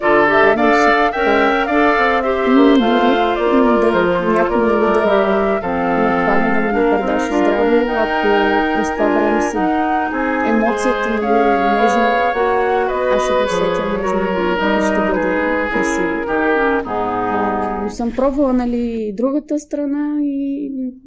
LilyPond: <<
  \new Staff \with { instrumentName = "flute" } { \time 4/4 \tempo 4 = 107 d''8 e''8 f''4 g''4 f''4 | e''4 f''4 d''4 c''4 | d''4 e''4 f''2~ | f''2 g''2 |
gis''4 fis''4 gis''2 | f''2 fis''4 dis''4 | cis''2 dis''4 b'4 | ais'2 gis'2 | }
  \new Staff \with { instrumentName = "oboe" } { \time 4/4 a'4 d''4 e''4 d''4 | c''2~ c''8 ais'4 a'8 | ais'2 a'2 | ais'1~ |
ais'2 gis'4 c''4 | cis''2. b'4~ | b'4 ais'2 gis'4~ | gis'4 g'4 dis'2 | }
  \new Staff \with { instrumentName = "clarinet" } { \time 4/4 f'8 g'8 a'4 ais'4 a'4 | g'4 f'2.~ | f'4 g'4 c'2 | d'8 dis'8 f'8 d'8 dis'2 |
f'4 dis'2 gis'4~ | gis'2 fis'2 | gis'4 fis'8 f'8 dis'2 | e'4 dis'8 cis'8 b2 | }
  \new Staff \with { instrumentName = "bassoon" } { \time 4/4 d4 d'4 cis'4 d'8 c'8~ | c'8 ais8 a4 ais4 f4 | ais8 a8 g4 f2 | ais8 c'8 d'8 ais8 dis'2 |
d'4 dis'4 c'4 gis4 | cis'4 b4 ais4 b4 | f4 fis4 g4 gis4 | cis4 dis4 gis,2 | }
>>